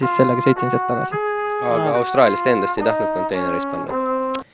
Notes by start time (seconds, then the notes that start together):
0.01 F4
0.56 F#4
1.11 G#4
1.94 F#4
2.21 F4
2.79 D#4
3.32 C#4
3.90 C4